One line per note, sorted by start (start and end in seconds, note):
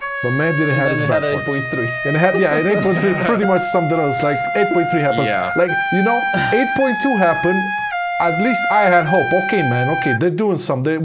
0.01 1.12 C#5
1.12 3.38 D#5
3.41 5.67 F5
5.67 6.79 G5
6.79 7.91 G#5
7.91 9.05 F5
9.05 10.18 G5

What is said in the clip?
but man, did it have Then its it bad had an parts. 8.3. And it had yeah, an 8.3 pretty much summed it up. It's like 8.3 happened. Yeah. Like you know, 8.2 happened. At least I had hope. Okay, man. Okay, they're doing something.